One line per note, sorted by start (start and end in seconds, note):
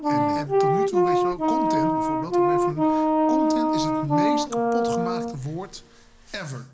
0.00 0.45 D4
0.46 0.89 G4
0.89 1.34 F4
1.36 2.25 D#4
2.27 2.72 F4
2.73 4.06 D#4
4.06 4.47 D4
4.47 5.36 A#3